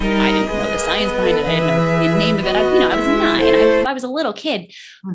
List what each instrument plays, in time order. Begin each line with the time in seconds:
0.00 cello G3, viola D#4, violin A#4 D#5
0.46 cello G#3, viola G#4, violin B4
0.74 cello A#3
0.96 cello B3
1.21 viola A4
1.45 cello E3, viola G#4, violin E5
2.42 cello B3, viola F#4, violin D#5
2.90 cello G#3, viola E4, violin E5
3.37 cello A3, violin A4 C5